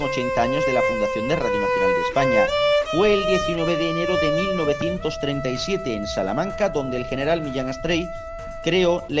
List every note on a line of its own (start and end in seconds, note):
0.00 1.40 C5
1.40 2.12 B4
2.15 2.47 C5
2.47 2.83 D5
2.85 3.57 D#5
3.58 4.99 D5
4.99 9.08 E5